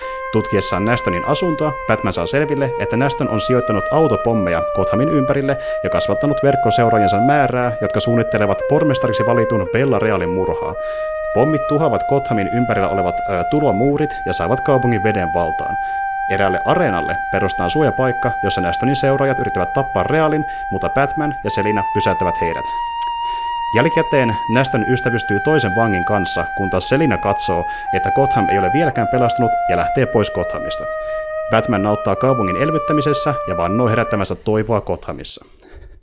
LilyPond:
\new Staff \with { instrumentName = "flute" } { \time 4/4 \tempo 4 = 56 c''2 ais'4 dis''4 | d''4 dis''4 f''4 dis''4 | c''4 ais'4 dis''4 f''4~ | f''4 g''2.~ |
g''1 | a''4 ais''2 g''4~ | g''4 gis''4 g''4 f''4 | dis''2 d''2 | }